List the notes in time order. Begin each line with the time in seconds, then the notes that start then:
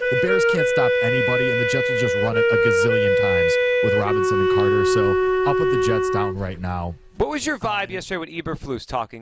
0.00 B4
0.27 A#4
0.57 B4
2.32 A#4
2.88 B4
4.04 F#4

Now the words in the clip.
The Bears can't stop anybody, and the Jets will just run it a gazillion times with Robinson and Carter. So I'll put the Jets down right now. What was your vibe um, yesterday with Eberflus talking?